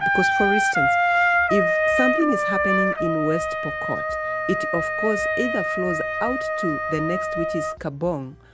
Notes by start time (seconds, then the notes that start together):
0.00 G5
0.74 F5
1.48 D#5
2.20 D5
2.96 D#5